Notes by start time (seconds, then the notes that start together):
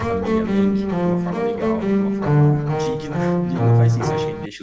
0.00 A#3
0.25 A3
0.46 G3
0.90 F3
1.32 A#3
1.60 A3
1.79 G3
2.24 D3
2.68 D#3
3.13 F3
3.57 A#2
4.03 D#3